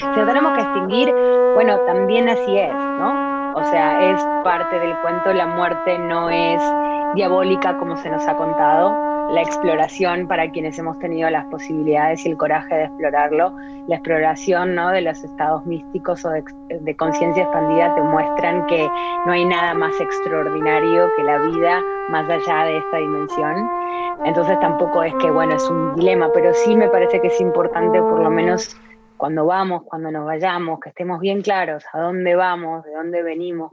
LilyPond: \new Staff \with { instrumentName = "trombone" } { \time 4/4 \tempo 4 = 67 cis'4 b2 cis'4 | d'4 e'2 d'4 | cis'4 d'2 cis'4~ | cis'1~ |
cis'2. d'4~ | d'4 f'4 g'4 a'4 | g'2 f'4 d'4 | c'4 ais2 a4 | }